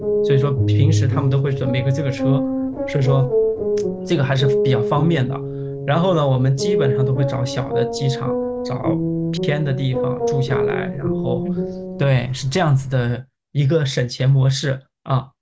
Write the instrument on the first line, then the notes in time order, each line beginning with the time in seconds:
tuba
0.00 G#3
0.56 G#2
1.11 C#3
1.63 C#4
2.17 C4
2.75 C#4
3.05 B3
3.29 A3
3.59 G#3
3.82 F#3
4.38 G#3
4.94 C#3
6.58 G#3
7.15 C#4
7.70 A#3
8.24 B3
8.83 E3
9.36 F#3
9.93 B3
10.19 A#3
10.48 G#3
10.70 F#3
11.03 F3
11.55 F#3